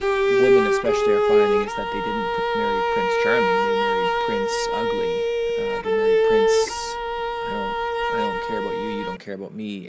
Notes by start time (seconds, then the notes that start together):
0.00 G4
0.84 G#4
1.66 A#4
5.83 A4
6.68 A#4